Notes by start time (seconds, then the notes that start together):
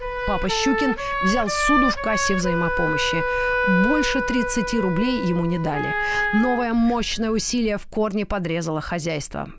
0.00 B4
0.47 A4
0.96 C#5
1.45 D5
1.96 C#5
2.43 B4
5.72 G#4